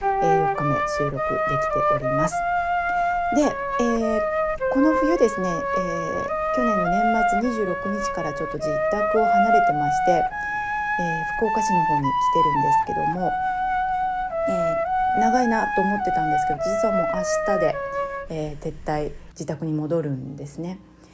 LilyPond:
\new Staff \with { instrumentName = "flute" } { \time 4/4 \tempo 4 = 105 g'4 d''4 dis''4 d''8 dis''8 | f''2 cis''4 dis''4 | c''4 cis''2 dis''4 | f''4 cis''2 dis''4 |
f''4 fis''4 gis''2 | a''4 b''4 a''8 gis''8 fis''4~ | fis''4 e''4 fis''4 gis''4 | fis''4 e''4 dis''4 cis''4 | }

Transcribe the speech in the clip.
え4日目収録できております。で、えー、この冬ですね、えー、去年の年末26日からちょっと自宅を離れてまして、えー、福岡市の方に来てるんですけども、え長いなと思ってたんですけど実はもう明日で、え撤退自宅に戻るんですね。